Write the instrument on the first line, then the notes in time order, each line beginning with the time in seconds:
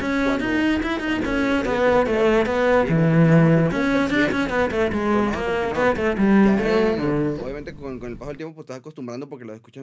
cello
0.00 C#4
0.39 D#4
0.82 E4
1.00 D#4
1.24 C#4
1.65 B3
2.06 A3
2.45 B3
2.88 E3
3.71 C#4
4.10 D4
4.31 C#4
4.49 B3
4.71 A3
4.92 G#3
5.34 A#3
5.75 B3
5.96 A3
6.18 G3
6.58 A3
6.97 D3